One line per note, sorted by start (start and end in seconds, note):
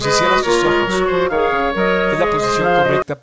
0.00 0.42 G#3
0.00 0.20 G#4
0.00 0.41 B4
0.00 0.42 D#5
0.23 0.44 F#4
0.41 0.64 A#3
0.41 0.87 F4
0.41 1.07 A#4
0.41 1.29 C#5
0.64 0.85 G#3
0.86 1.08 F#3
0.86 1.31 F#4
1.07 1.29 F3
1.07 1.28 C5
1.29 1.50 D#3
1.29 1.73 G#4
1.29 2.40 C#5
1.29 1.72 F5
1.50 1.72 C#3
1.73 2.17 F#3
1.73 2.17 A#4
1.73 2.63 D#5
2.17 2.58 G#3
2.17 2.83 G#4
2.41 3.02 C5
2.58 3.01 F3
2.58 2.84 F5
2.84 3.02 F#4
2.84 3.02 D#5